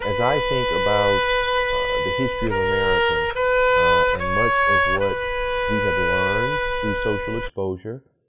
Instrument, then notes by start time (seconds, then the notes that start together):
oboe
0.00 B4
2.50 A#4
3.35 B4
4.19 C#5
4.99 B4